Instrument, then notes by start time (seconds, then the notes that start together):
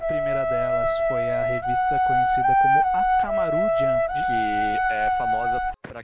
flute
0.00 E5
1.61 F#5
2.42 G5
2.83 F#5
3.26 E5
4.07 F#5